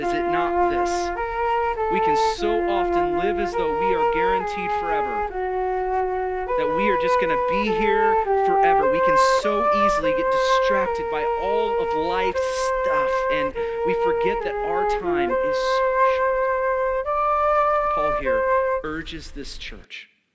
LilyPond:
\new Staff \with { instrumentName = "flute" } { \time 4/4 \tempo 4 = 102 f'2 ais'4 a'4 | f'2 ais'4. gis'8~ | gis'4 fis'2 b'4~ | b'4 a'4 g'4 c''4 |
d''4 c''4. ais'4.~ | ais'4 c''2 ais'4~ | ais'8 gis'4 f'8 c''2~ | c''4 d''2 c''4 | }